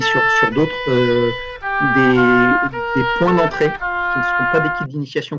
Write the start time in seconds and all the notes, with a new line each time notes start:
0.00 A4
0.51 B4
1.61 G4
2.15 F4
2.72 A#4
3.26 A4
3.50 G4
3.80 F4